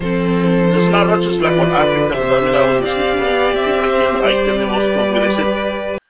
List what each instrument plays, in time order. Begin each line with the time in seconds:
0.00 cello F3, viola C4, violin A4 C5
0.73 viola F4
1.42 cello E3, violin B4 D5
1.76 cello D3
2.11 cello C3, viola G4, violin C5 E5
2.80 cello C4, violin D5 F5
3.18 cello B3
3.54 cello C4, violin E5
3.88 violin C5
4.22 cello G3, violin D5
4.61 violin B4